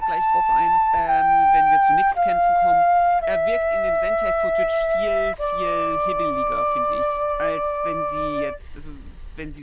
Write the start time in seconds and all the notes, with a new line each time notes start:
0.00 A5
1.07 G5
2.15 F5
3.21 E5
5.38 D5